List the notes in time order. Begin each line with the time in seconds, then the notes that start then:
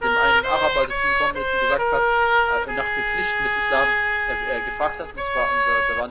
0.01 A#4
0.42 C5
0.89 C#5
1.34 C5
1.78 A#4
2.66 G#4
5.16 C#5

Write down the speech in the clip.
dem einen Araber, der zu ihm gekommen ist und gesagt hat, äh, nach den Pflichten des Islam äh, gefragt hat, und zwar, und, äh, da waren